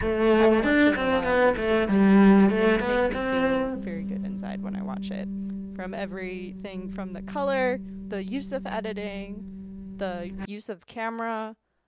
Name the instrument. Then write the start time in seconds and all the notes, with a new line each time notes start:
cello
0.01 A3
0.63 D4
0.95 C4
1.23 B3
1.56 A3
1.88 G3
2.49 A3
2.80 B3
3.13 C4
3.74 G3